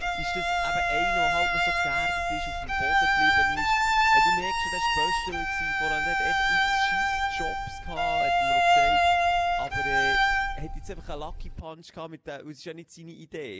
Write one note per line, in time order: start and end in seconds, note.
0.00 2.65 F5
2.68 3.56 G5
3.56 4.42 A5
4.42 5.30 A#5
5.32 7.95 G5
7.95 9.70 F5
9.70 10.58 G5